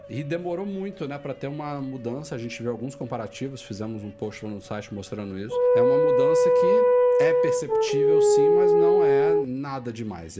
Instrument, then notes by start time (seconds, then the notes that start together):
horn
0.00 C#5
5.50 B4
7.68 A4
7.87 G#4